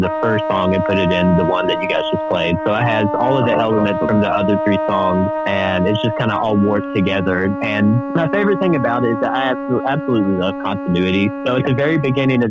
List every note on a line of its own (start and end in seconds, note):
0.02 2.77 D#4
2.77 3.68 D4
3.68 6.45 D#4
6.46 12.46 C#4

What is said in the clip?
the first song and put it in the one that you guys just played. So it has all of the Oh, elements awesome. from the other three songs, and it's just kind of all warped together. And my favorite thing about it is that I absolutely love continuity. So at the very beginning of